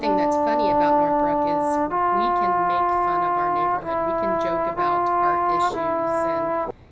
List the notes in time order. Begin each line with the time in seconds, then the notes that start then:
0.00 D4
1.90 F4
3.81 E4
4.76 F4
5.73 E4